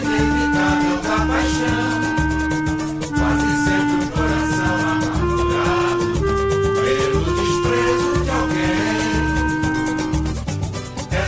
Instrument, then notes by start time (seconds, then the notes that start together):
clarinet
0.00 D4
1.00 D#4
3.08 D4
4.13 D#4
5.17 F4
6.18 G4
7.23 F4
8.26 D#4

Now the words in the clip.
inevitável da paixão. Quase sempre um coração amargurado Pelo desprezo de alguém. É